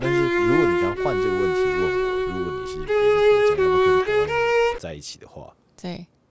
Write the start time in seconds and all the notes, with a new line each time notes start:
0.02 F4
0.96 F#4
2.87 G#4
3.58 F#4
4.06 G#4
4.27 A#4